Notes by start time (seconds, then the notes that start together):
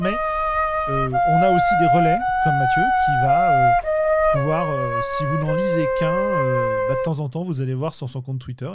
0.00 D#5
1.12 F5
2.18 F#5
3.26 F5
3.83 D#5
4.35 C#5
5.46 C5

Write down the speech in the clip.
Mais euh, on a aussi des relais comme Mathieu qui va euh, pouvoir, si vous n'en lisez qu'un, bah, de temps en temps, vous allez voir sur son compte Twitter.